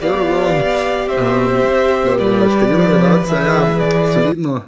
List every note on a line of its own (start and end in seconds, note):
0.00 1.07 B3
0.00 3.27 G4
0.00 1.09 D5
0.00 1.08 F5
1.07 2.16 C4
1.07 2.18 C5
1.07 2.17 E5
2.18 2.68 G3
2.18 4.32 B4
2.18 3.27 D5
2.68 3.23 F3
3.24 4.32 E3
3.24 4.32 G#4
3.24 3.79 E5
3.79 4.32 D5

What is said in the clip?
Eurogolom. Um, Uh, število gledalcev je ja, solidno,